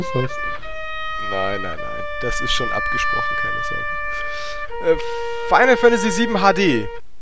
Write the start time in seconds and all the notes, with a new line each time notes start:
0.00 C5
0.27 D5
0.62 D#5
1.76 D5
4.69 A#4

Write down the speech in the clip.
es hast. Nein, nein, nein. Das ist schon abgesprochen, keine Sorge. Äh, Final Fantasy VII HD.